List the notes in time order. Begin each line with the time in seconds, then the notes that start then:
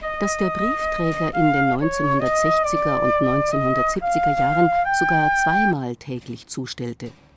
0.01 D#5
1.32 F5
1.80 C#5
2.20 D#5
2.64 D5
3.51 D#5
4.00 F5
4.84 G5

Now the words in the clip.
dass der Briefträger in den 1960er und 1970er Jahren sogar zweimal täglich zustellte.